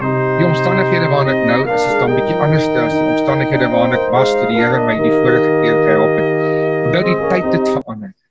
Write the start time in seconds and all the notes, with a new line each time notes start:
0.00 C3 D#4 G4 C5
1.24 C4 D#5
1.64 A#3 D4 A#4 F5
1.88 G#3
2.06 G3 D#4 G5
2.27 F3
2.49 D#3
2.89 D#4
3.51 D4
3.68 C4 C5
3.93 A#3
4.13 G#3 F5
4.52 A#3 D4 A#4
4.75 D#5
4.95 D#3 A#3 G4
6.99 G#3 C4 G#4
7.20 A#3 C#4
7.40 C4 D#4 G4